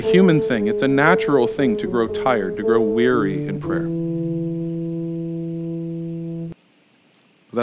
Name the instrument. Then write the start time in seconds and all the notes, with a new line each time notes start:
tuba
0.02 A3
0.52 G#3
1.03 A3
1.57 G#3
1.85 F#3
2.07 G#3
2.61 A3
3.10 D3
3.63 E3